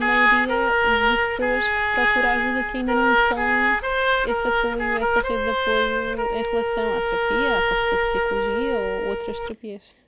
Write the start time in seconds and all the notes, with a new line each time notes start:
0.00 G#4
0.48 A#4
1.40 G#4
2.87 A#4
3.36 G#4
3.82 C5
4.28 A#4
4.79 G#4
5.00 A#4
5.23 C5
6.17 A#4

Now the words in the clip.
maioria de pessoas que procuram ajuda que ainda não têm esse apoio, essa rede de apoio em relação à terapia, à consulta de psicologia ou outras terapias.